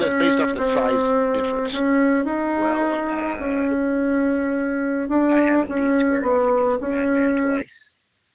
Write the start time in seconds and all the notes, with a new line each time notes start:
0.00 C#4
0.57 C4
1.72 C#4
2.24 D#4
3.39 C#4
5.08 D4
5.68 C#4
6.22 B3
6.80 C#4